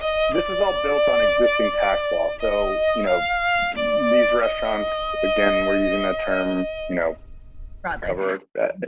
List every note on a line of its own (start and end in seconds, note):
0.00 0.33 D#5
0.33 2.38 D5
2.40 3.06 D#5
3.06 3.74 F5
3.76 4.42 D5
4.42 7.15 D#5